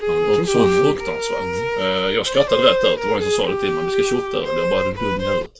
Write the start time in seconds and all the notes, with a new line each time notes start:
0.00 G#4
0.46 G4
0.98 A#4
2.25 C5
2.34 D5
2.47 C5
2.96 A#4
3.19 G#4
3.46 G4
4.44 C5
4.96 B4
5.19 C5